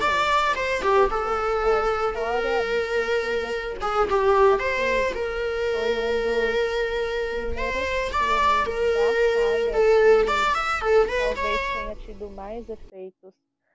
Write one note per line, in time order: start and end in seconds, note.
0.00 0.54 D5
0.55 0.82 C5
0.82 1.09 G4
1.10 2.14 A4
2.14 3.77 A#4
3.81 4.08 G#4
4.09 4.59 G4
4.59 5.13 C5
5.14 7.57 A#4
7.57 8.11 C5
8.11 8.65 D5
8.65 9.73 A#4
9.73 10.27 A4
10.27 10.54 D5
10.54 10.81 E5
10.81 11.08 A4
11.08 11.35 B4
11.36 11.90 C#5